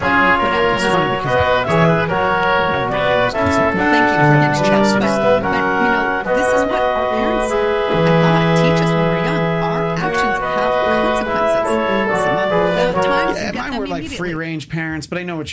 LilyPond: <<
  \new Staff \with { instrumentName = "clarinet" } { \time 4/4 \tempo 4 = 144 cis''2. dis''4 | e''4 cis''2 d''4 | e''4 fis''2 d''4 | e''4 fis''2 dis''4~ |
dis''2 e''2~ | e''1 | fis''4 dis''2 e''4 | cis''4 d''2 cis''4 | }
  \new Staff \with { instrumentName = "oboe" } { \time 4/4 gis'4 ais'2 b'4 | cis''8 b'8 ais'2 b'4 | a'2. b'8 ais'8 | b'4 ais'2 fis'4 |
b'1~ | b'1 | cis''4 b'2. | a'2 b'4 ais'4 | }
  \new Staff \with { instrumentName = "trombone" } { \time 4/4 f'2 fis'2 | gis'4 fis'2. | e'4 d'2. | cis'8 b8 cis'2 b4 |
fis'2 gis'2~ | gis'1 | fis'2. e'4~ | e'4 fis'4 gis'8 b8 fis'4 | }
  \new Staff \with { instrumentName = "double bass" } { \time 4/4 cis'4 ais4 fis4 b4 | e4 fis2 b4 | cis'4 d'4 d4 g4~ | g4 fis2 b8 cis'8 |
b4 a4 gis4 e4~ | e1 | ais4 b4 a4 gis4 | a8 g8 fis4 f4 fis4 | }
>>